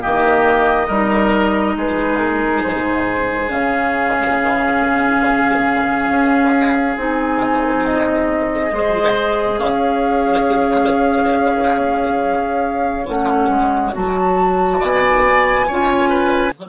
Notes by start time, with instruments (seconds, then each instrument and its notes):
0.00 bassoon D#3, clarinet A#3, oboe G4, flute D#5
0.87 bassoon G3, clarinet D#4, oboe A#4
1.76 bassoon G#3, oboe G#4, flute B4
2.18 flute A#4
2.62 bassoon G#2, flute C5
3.48 bassoon C#3, clarinet C#4, flute F5
6.09 bassoon C#4
6.96 bassoon C4, clarinet D#4, flute G#5
7.85 flute D#5
8.71 bassoon G#3, clarinet G#4, oboe C5
9.58 bassoon C#4, oboe C#5, flute F5
13.05 bassoon A3, clarinet C#4, flute F#5
13.48 bassoon G#3
13.92 bassoon F#3, clarinet F#4, flute A5
14.79 bassoon B3, oboe D5, flute G#5
15.67 bassoon C#4, clarinet F4, oboe C#5
16.09 oboe B4